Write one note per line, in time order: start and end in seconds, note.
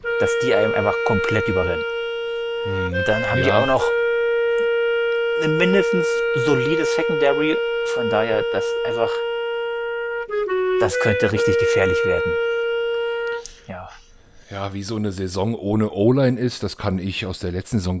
0.03 2.92 A#4
2.92 3.76 C5
3.78 10.28 A#4
10.29 10.46 G#4
10.46 10.88 F#4
10.90 11.32 B4
11.33 13.43 A#4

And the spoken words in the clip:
dass die einem einfach komplett überrennen. Hm, Dann haben ja. die auch noch eine mindestens solide Secondary. Von daher, das einfach, das könnte richtig gefährlich werden. Ja. Ja, wie so eine Saison ohne O-Line ist, das kann ich aus der letzten Saison